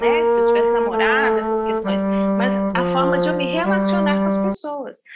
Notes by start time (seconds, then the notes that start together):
0.00 A#3
0.90 A3
1.83 G3
2.73 F3
3.64 G3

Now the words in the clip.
né, se eu tivesse namorado, essas questões, mas a forma de eu me relacionar com as pessoas,